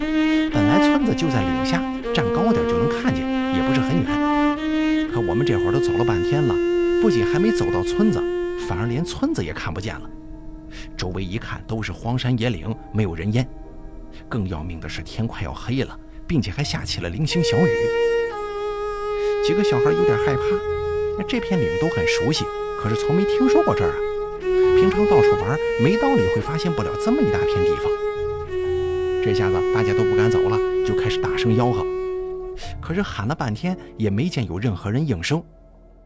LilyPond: \new Staff \with { instrumentName = "viola" } { \time 4/4 \tempo 4 = 59 dis'8 d'8 c'4 ais4 c'4 | d'8 dis'8 f'2.~ | f'4 dis'2.~ | dis'1~ |
dis'4 ais'4 gis'2~ | gis'4 ais'4 gis'2 | fis'8 gis'8 ais'4 gis'2 | fis'1 | }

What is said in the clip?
本来村子就在岭下，站高点就能看见，也不是很远。可我们这会儿都走了半天了，不仅还没走到村子，反而连村子也看不见了。周围一看都是荒山野岭，没有人烟。更要命的是天快要黑了，并且还下起了零星小雨。几个小孩有点害怕，这片岭都很熟悉，可是从没听说过这儿啊。平常到处玩，没道理会发现不了这么一大片地方。这下子大家都不敢走了，就开始大声吆喝。可是喊了半天也没见有任何人应声。